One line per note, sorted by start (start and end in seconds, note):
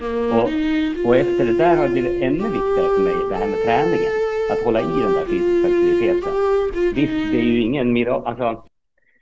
0.00 0.45 A#3
0.45 0.93 D#4
0.95 2.39 F4
2.39 3.34 G4
3.34 4.77 A4
4.77 5.25 G4
5.26 6.22 F4
6.22 6.70 G4
6.74 6.94 F4
6.94 7.66 D#4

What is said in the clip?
Och, och efter det där har det blivit ännu viktigare för mig, det här med träningen. Att hålla i den där fysiska aktiviteten. Visst, det är ju ingen mirakel, alltså,